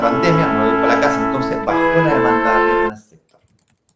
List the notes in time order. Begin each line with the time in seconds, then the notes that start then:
0.00 A2 C#4 E4 A4
1.66 E3 E4 G#4 B4
2.08 A3 A4 C5
2.50 F4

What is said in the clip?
pandemia, me voy para la casa, entonces bajó la demanda de arriendo en ese sector.